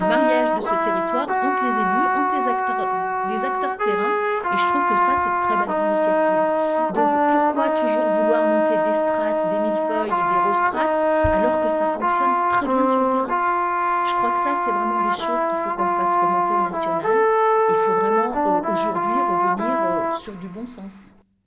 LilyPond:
\new Staff \with { instrumentName = "trombone" } { \time 4/4 \tempo 4 = 95 dis'4 e'4 fis'2~ | fis'2 gis'4 f'4~ | f'4 dis'2 d'4 | dis'1 |
f'4 dis'2 f'4 | c'4 f'2. | e'4 f'4. e'8 a'4~ | a'4 d'8 e'8 f'4 e'4 | }